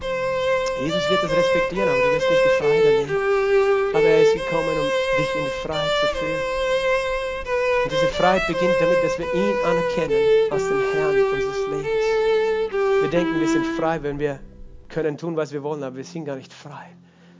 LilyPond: \new Staff \with { instrumentName = "violin" } { \time 4/4 \tempo 4 = 137 c''2 d''4 c''4 | b'4 c''4 a'4 g'4~ | g'4 a'4 c''2~ | c''4 d''4 c''2~ |
c''4 b'4 c''8 d''8 e''8 c''8~ | c''4 b'2 a'4 | g'2. a'4~ | a'4 g'4 e'2 | }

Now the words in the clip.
Jesus wird das respektieren, aber du wirst nicht die Freiheit erleben. Aber er ist gekommen, um dich in die Freiheit zu führen. Und diese Freiheit beginnt damit, dass wir ihn anerkennen als den Herrn unseres Lebens. Wir denken, wir sind frei, wenn wir können tun, was wir wollen, aber wir sind gar nicht frei.